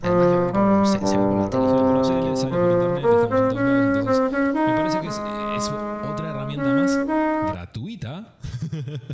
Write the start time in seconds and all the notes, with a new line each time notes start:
0.02 F3
0.52 G3
1.00 G2
1.50 C3
2.50 F3
3.02 A#3
3.29 C4
3.54 C#4
4.05 C4
4.31 C#4
4.53 D#4
5.04 G#3
6.55 C#4
7.07 D#4